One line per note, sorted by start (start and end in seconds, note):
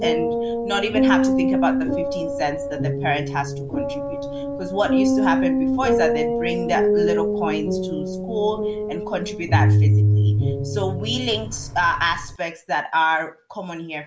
0.00 0.92 A#3
0.93 1.85 C4
1.87 2.79 C#4
2.79 3.71 C#3
3.73 4.87 C#4
4.87 5.79 C4
5.83 6.72 A#3
6.72 7.64 G#3
7.64 8.56 F#3
8.56 9.48 G#3
9.50 10.39 G#2
10.39 11.31 C#3